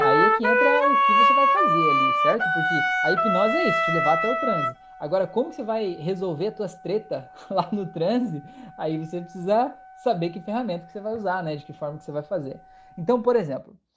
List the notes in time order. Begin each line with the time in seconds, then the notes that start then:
0.00 A4
0.43 B4
0.81 C#5
1.56 D5
2.39 F#5
3.16 E5
4.73 F#5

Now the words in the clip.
Aí é que entra o que você vai fazer ali, certo? Porque a hipnose é isso, te levar até o transe. Agora, como que você vai resolver as tuas tretas lá no transe? Aí você precisa saber que ferramenta que você vai usar, né? De que forma que você vai fazer. Então, por exemplo,